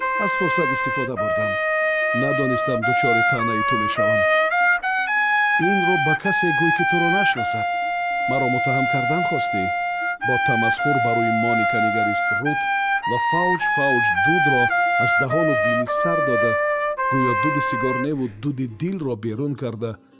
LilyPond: \new Staff \with { instrumentName = "trumpet" } { \time 4/4 \tempo 4 = 106 c''2 dis''2~ | dis''4 f''4 cis''4 dis''4 | f''8 fis''8 gis''4 g''4 gis''4 | g''4 f''2.~ |
f''2 g''4 f''4~ | f''2 g''4 ais''4 | gis''4 g''4 f''4 dis''4 | d''2 c''2 | }